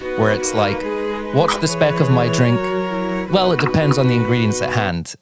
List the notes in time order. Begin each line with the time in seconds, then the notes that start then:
0.00 B3 D#4 F#4 B4
0.40 A#3
0.82 G#3 G#4
1.25 B4
1.65 E3 G#4 C#5
2.44 F#3 F#4 A#4
2.90 E4
3.26 B2 D#4 F#4 B4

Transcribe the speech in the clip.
where it's like What's the spec of my drink? Well, it depends on the ingredients at hand.